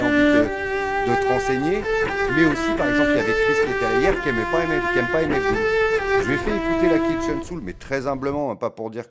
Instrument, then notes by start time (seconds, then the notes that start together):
cello
0.00 D4
0.44 G4
1.83 A4
2.08 G4
2.28 F4
2.53 E4
2.80 D4
3.18 A4
3.65 G4
4.14 F4
5.32 G4
5.54 A4
5.98 G4
6.22 F4
6.49 E4